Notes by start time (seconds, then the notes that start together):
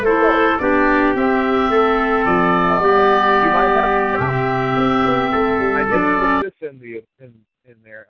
0.00 A3 A4 C5
0.06 E4
0.58 B3 D4 G4 D5
1.15 C4 E5
1.69 A3 A4
2.25 F3 D5
2.79 G3 B3 G4
4.19 C3 C4 E5
4.76 C4
5.05 B3
5.31 A3 A4
5.59 G3
5.90 F#3 D4 D5
6.16 C#4